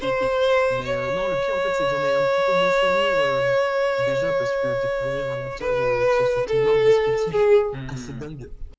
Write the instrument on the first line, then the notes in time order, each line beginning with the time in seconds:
violin
0.00 C5
0.84 C#5
5.60 B4
6.47 A4
7.31 G#4